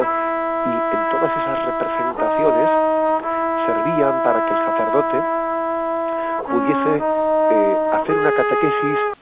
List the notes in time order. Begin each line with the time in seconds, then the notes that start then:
0.00 E4
2.17 D#4
3.22 E4
6.46 C#4
6.98 D#4
8.08 G#4